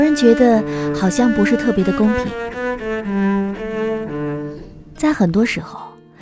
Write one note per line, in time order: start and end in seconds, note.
0.00 0.50 D4
0.53 1.03 D3
1.03 1.79 D4
1.79 2.04 C#4
2.04 2.26 B3
2.26 2.52 A#3
2.53 2.78 B3
2.79 3.03 A3
3.03 3.54 G3
3.58 4.07 A3
4.07 4.57 D3